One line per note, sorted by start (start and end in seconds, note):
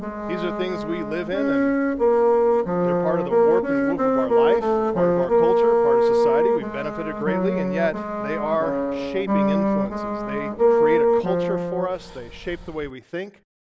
0.00 1.30 G#3
1.30 1.96 C#4
1.98 2.64 A#3
2.65 3.29 F3
3.29 3.61 A#3
3.61 3.94 C#4
3.97 4.28 C4
4.28 4.59 A#3
4.59 4.92 A3
4.94 5.27 F3
5.28 6.60 A#3
6.60 7.24 G#3
7.24 7.90 F#3
7.92 8.58 G#3
8.58 9.24 C#3
9.26 9.89 G3
9.89 10.55 G#3
10.58 11.22 A#3
11.22 11.88 F3